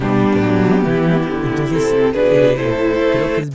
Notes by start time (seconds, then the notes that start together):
0.00 G3 B3 D4 G4
0.42 F#3
0.83 E3 E4
1.29 D3
1.70 C3 C4 A4
2.12 B2 D4 G#4 B4
2.56 A2 E4 A4 C5
3.00 A3